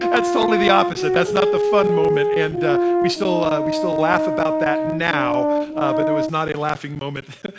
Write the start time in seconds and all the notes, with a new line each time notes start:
0.00 F4
0.95 F#4
1.24 G#4
2.52 F4
3.13 D#4
5.08 D4
5.67 D#4